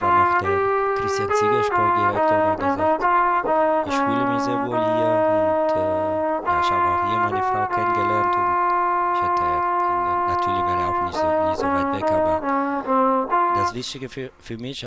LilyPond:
\new Staff \with { instrumentName = "trombone" } { \time 4/4 \tempo 4 = 140 f'4 g'2 gis'4 | f'4 dis'4 cis'8 dis'8 f'4 | dis'4 cis'2 dis'4~ | dis'2. f'4~ |
f'4 fis'4 f'2~ | f'1~ | f'2 dis'4 cis'4 | dis'4 cis'4 c'4 f'4 | }